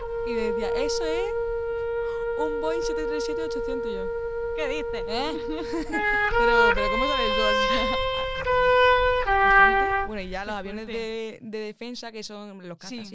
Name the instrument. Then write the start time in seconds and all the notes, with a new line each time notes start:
oboe
0.00 A#4
5.91 G#4
6.31 A#4
6.75 C5
8.45 B4
9.25 G4